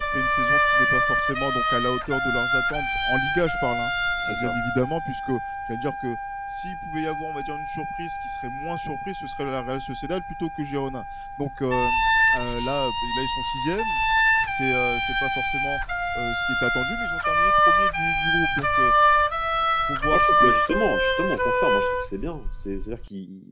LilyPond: \new Staff \with { instrumentName = "oboe" } { \time 4/4 \tempo 4 = 87 d''2 dis''4 f''4 | g''4 f''2 g''4~ | g''1~ | g''1~ |
g''4 a''4 ais''2 | a''4 g''2 f''4~ | f''4 d''4 g''4 d''4 | e''4 d''4 c''4 b'4 | }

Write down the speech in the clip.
fait une saison qui n'est pas forcément donc à la hauteur de leurs attentes en Liga, je parle, hein, bien évidemment, puisque j'allais dire que s'il pouvait y avoir, on va dire, une surprise qui serait moins surprise, ce serait la Real Sociedad plutôt que Girona. Donc euh, euh, là, là, ils sont sixième. C'est euh, c'est pas forcément ce qui est attendu, mais ils ont terminé premier du, du groupe. Donc il faut Moi, voir. je ce trouve que- que justement, justement, au contraire, moi je trouve que c'est bien. C'est- C'est-à-dire qu'ils